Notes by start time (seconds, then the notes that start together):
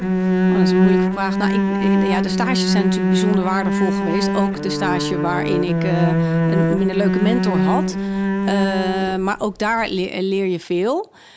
0.00 F#3
1.11 G3
2.27 F#3
3.40 G3
4.54 D3
5.67 E3
6.77 F#3
7.93 G3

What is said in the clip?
Oh, dat is een moeilijke vraag. Nou, ik, ja, de stages zijn natuurlijk bijzonder waardevol geweest. Ook de stage waarin ik eh, een minder leuke mentor had. Eh, maar ook daar leer, je veel.